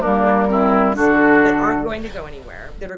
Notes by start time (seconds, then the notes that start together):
0.00 G3 A#3 D4 A#4
0.48 C4 E4
0.93 D3 D4 F#4 A4